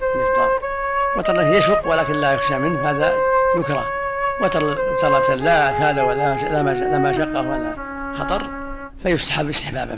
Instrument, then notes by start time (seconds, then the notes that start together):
flute
0.00 C5
0.61 C#5
1.22 D#5
1.82 C#5
3.00 C5
3.60 C#5
4.77 C5
5.39 G#4
6.56 F#4
7.16 D#4
7.76 C#4